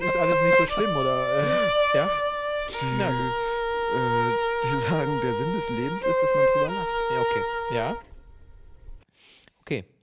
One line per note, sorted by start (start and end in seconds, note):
0.00 0.67 C5
0.68 2.68 D5
2.72 6.01 A#4
6.01 6.67 C5
6.67 8.01 A#4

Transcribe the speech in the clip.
ist alles nicht so schlimm, oder? Äh, ja? Die, Na, äh, die sagen, der Sinn des Lebens ist, dass man drüber lacht. Ja, okay. Ja? Okay.